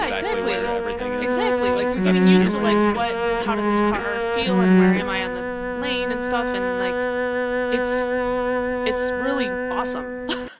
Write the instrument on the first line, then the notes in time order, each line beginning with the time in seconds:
cello
0.00 A#3
0.99 B3
1.96 F#3
2.47 G#3
2.95 A#3
3.45 G#3
3.97 A#3
4.45 F#3
4.97 B3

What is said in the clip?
exactly, exactly. where everything is. Exactly. Like, you're getting used to like useful. what how does this car feel and where am I on the lane and stuff and like it's it's really awesome.